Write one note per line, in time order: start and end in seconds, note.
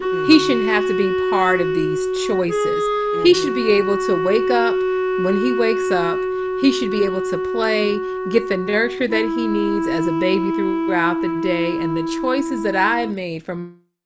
0.00 2.45 F#4
2.47 3.29 G#4
3.29 9.04 F#4
9.08 13.14 E4